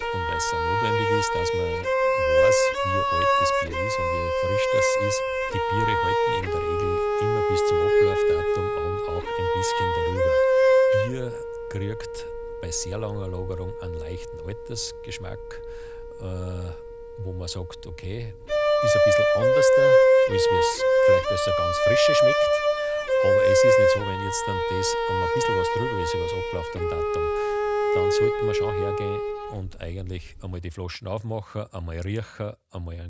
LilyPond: \new Staff \with { instrumentName = "violin" } { \time 4/4 \tempo 4 = 65 ais'2 c''4 cis''4 | c''2 ais'4 gis'4~ | gis'2 ais'4 c''4 | ais'1~ |
ais'1 | d''4 c''4 ais'8 c''8 d''4~ | d''4 c''4 ais'2~ | ais'4 gis'2. | }